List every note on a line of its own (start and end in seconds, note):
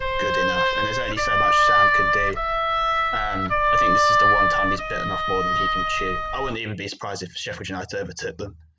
0.00 1.15 C5
1.15 2.32 D5
2.35 3.49 E5
3.49 4.78 D5
4.78 6.52 D#5